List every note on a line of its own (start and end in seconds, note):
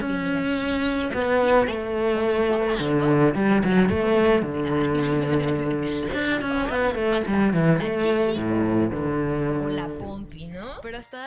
0.00 1.11 C#4
1.13 1.67 B3
1.67 2.78 A3
2.79 3.34 D3
3.35 3.63 G3
3.64 3.89 F#3
3.89 4.42 A3
4.42 6.08 D3
6.13 6.41 D4
6.41 6.69 C#4
6.69 6.95 B3
6.95 7.22 A3
7.27 7.53 G3
7.53 7.80 E3
7.80 8.36 A3
8.36 8.90 A2
8.90 10.01 D3